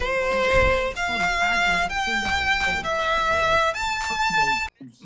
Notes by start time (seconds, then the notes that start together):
0.00 C5
0.95 F5
1.89 G5
2.83 E5
3.73 A5